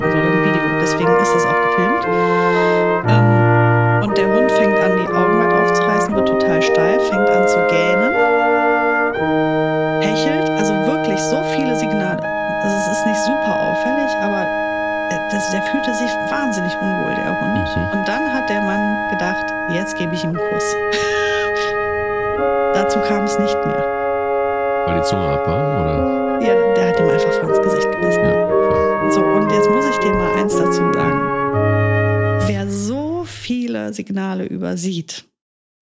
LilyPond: <<
  \new Staff \with { instrumentName = "trumpet" } { \time 4/4 \tempo 4 = 59 dis''4 d''4 c''4 ais'4 | dis''4 d''4 dis''4 f''4~ | f''4 g''2. | gis''1~ |
gis''1 | dis''2 f''2~ | f''2. dis''4 | cis''4 c''4 cis''4 dis''4 | }
  \new Staff \with { instrumentName = "horn" } { \time 4/4 ais'2 a'4 f'4 | ais'4 gis'4 g'4 c''4 | ais'1 | c''1~ |
c''1~ | c''2 cis''2~ | cis''2~ cis''8 c''8 ais'8 gis'8 | ais'8 g'8 gis'2. | }
  \new Staff \with { instrumentName = "trombone" } { \time 4/4 g'4 f'4. dis'8 d'4 | dis'4 f'4 dis'2 | d'4 dis'2.~ | dis'1~ |
dis'1 | gis'1~ | gis'2 ais'4 dis'4~ | dis'2 cis'2 | }
  \new Staff \with { instrumentName = "tuba" } { \time 4/4 dis4 ais4 f4 ais,4 | g4 f4 c'8 ais8 gis4 | ais4 dis2. | gis1~ |
gis1~ | gis2 cis'2~ | cis'4. c'8 ais8 gis8 g8 f8 | g8 dis8 gis8 fis8 f8 cis8 gis,4 | }
>>